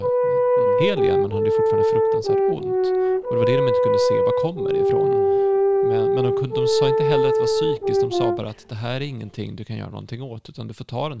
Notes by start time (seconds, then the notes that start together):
0.00 B4
0.95 G4
1.30 A4
2.24 G4
2.58 F#4
3.23 B4
4.56 G4
6.50 A4
7.81 G4
8.10 F4